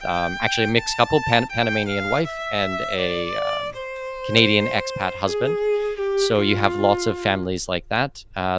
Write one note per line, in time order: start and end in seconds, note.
0.00 0.75 G5
0.76 1.49 A5
1.49 1.85 G5
1.85 2.23 F5
2.24 2.97 E5
2.97 3.72 D5
3.74 5.24 C5
5.26 5.97 G#4
5.97 6.34 G4
6.36 7.49 F4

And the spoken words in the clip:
um, actually a mixed couple, Pan- Panamanian wife and a um, Canadian expat husband. So you have lots of families like that. Uh,